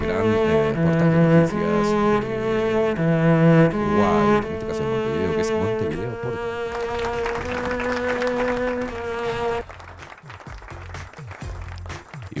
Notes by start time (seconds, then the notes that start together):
0.00 A3
0.75 E3
1.50 G#3
2.22 A3
2.97 E3
3.71 G#3
4.42 A3
5.94 A#3
7.42 B3
8.89 A#3